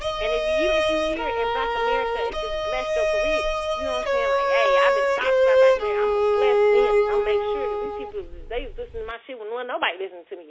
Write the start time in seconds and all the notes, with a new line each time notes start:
0.00 D#5
1.16 A#4
2.32 D#5
4.05 C#5
5.22 C5
5.79 G#4